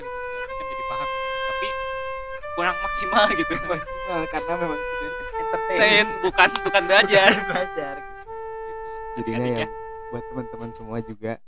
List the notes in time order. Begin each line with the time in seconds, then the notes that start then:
0.00 B4
0.47 C5
2.41 D5
3.86 C5
4.35 B4
5.32 A4
6.32 G4
8.25 A4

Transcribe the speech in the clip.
gitu segala macam jadi paham kitanya. Tapi kurang maksimal gitu. maksimal karena memang tujuannya entertain. Bukan bukan belajar Bukan belajar gitu. gitu. jadinya ya buat teman-teman semua juga